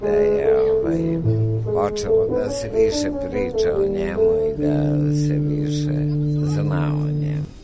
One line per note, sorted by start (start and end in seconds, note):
0.01 0.42 G#3
0.42 0.83 A3
0.83 1.23 E3
1.23 1.64 A2
1.66 2.06 G#3
2.06 2.27 A3
2.30 2.46 B3
2.46 2.67 C#4
2.72 2.91 A3
2.91 3.11 D4
3.11 3.32 C#4
3.32 3.53 B3
3.53 3.73 A3
3.73 4.15 G3
4.15 4.55 A3
4.55 7.45 D3